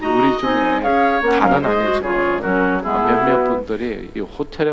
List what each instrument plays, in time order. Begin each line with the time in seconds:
0.00 bassoon D#4, clarinet F#4, oboe D#5, flute A#5
0.42 bassoon C4, clarinet D#4, flute G#5
0.81 bassoon C#4, clarinet G#4, oboe C#5, flute F5
1.21 bassoon A#3, clarinet C#4, flute F#5
1.40 bassoon F#3, oboe A#4, flute F5
1.61 bassoon G#3, clarinet G#4, oboe C5, flute D#5
1.82 clarinet F#4
2.01 bassoon C#3, clarinet F4, oboe G#4, flute C#5
2.40 bassoon F#3, clarinet C#4, oboe F#4, flute A#4
2.81 bassoon G#3, clarinet B3, oboe E4, flute G#4
3.01 bassoon A3
3.20 bassoon B3, flute F#4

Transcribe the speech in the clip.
우리 중에 다는 아니지만은 어, 몇몇 분들이 이 호텔에